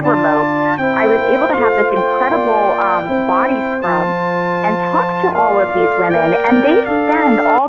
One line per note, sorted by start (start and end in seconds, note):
0.00 0.77 D4
0.00 0.78 F4
0.00 0.76 D5
0.00 0.77 A5
0.77 1.15 C4
0.77 1.52 E4
0.77 2.30 C5
0.77 1.53 G5
1.16 1.54 A#3
1.52 2.29 A3
1.52 3.04 F4
1.52 1.91 F5
1.95 3.82 G5
2.29 3.05 A#3
2.29 3.06 D5
3.04 3.84 C4
3.04 3.80 E4
3.04 5.33 C5
3.80 5.33 F3
3.80 6.08 F4
3.80 5.34 A5
5.33 5.71 A#3
5.33 7.58 D5
5.33 6.10 F5
5.75 6.11 A3
6.10 6.47 A#3
6.10 6.88 A#4
6.10 6.85 G5
6.47 6.85 C4
6.85 7.58 D4
6.85 7.58 A4
6.85 7.58 F5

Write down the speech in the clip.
remote, I was able to have this incredible um, body scrub and talk to all of these women, and they spend all